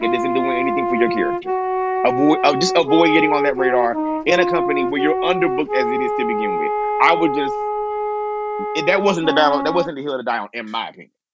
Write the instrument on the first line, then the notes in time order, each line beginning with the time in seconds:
saxophone
0.00 F4
1.41 F#4
2.84 G#4
3.52 F#4
3.90 D#4
4.23 F4
4.92 F#4
5.65 G#4
9.17 C#4